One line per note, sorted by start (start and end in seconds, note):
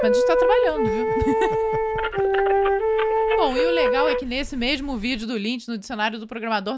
0.00 0.71 B4
0.74 2.13 A4
2.13 2.79 G4
2.79 3.50 A4
3.53 4.24 B4